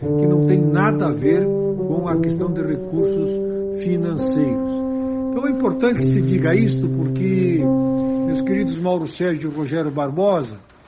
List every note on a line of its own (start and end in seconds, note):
0.01 1.20 D3
1.20 1.77 G3
1.77 2.06 F#3
2.09 2.37 E3
2.37 2.95 F#3
2.95 4.14 G3
4.17 5.95 C4
5.96 7.58 C3
7.58 8.75 C4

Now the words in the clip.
que não tem nada a ver com a questão de recursos financeiros. Então é importante que se diga isto, porque, meus queridos Mauro Sérgio e Rogério Barbosa,